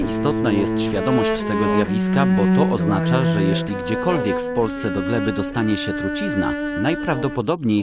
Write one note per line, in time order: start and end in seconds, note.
0.01 0.94 A2
0.94 1.38 A3
1.38 1.85 G#3
1.87 2.76 F#3
2.76 3.68 E3
3.69 4.62 B3
4.62 5.53 C#4
5.53 7.37 D4